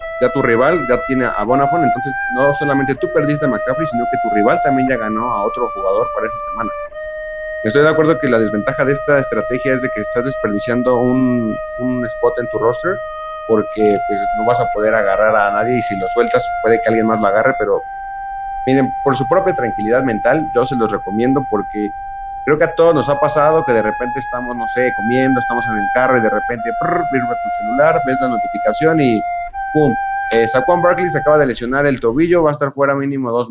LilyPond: \new Staff \with { instrumentName = "flute" } { \time 4/4 \tempo 4 = 61 e''4. f''8 g''4 dis''4 | f''4 d''2 dis''4~ | dis''1~ | dis''2 f''4 dis''8 f''8~ |
f''2 g''2~ | g''2. gis''4~ | gis''4 g''2 f''4~ | f''2 g''2 | }